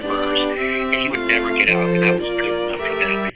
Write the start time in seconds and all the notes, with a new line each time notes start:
0.00 B3 D4 G4 D5
0.56 C4 E5
1.10 A3 F4 F5
1.65 F3 F4 A4 C5
2.18 A#3 A#4 D5
2.78 A3 G4 E5
3.04 G3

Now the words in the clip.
murders and he would never get out, and that was good enough for them. They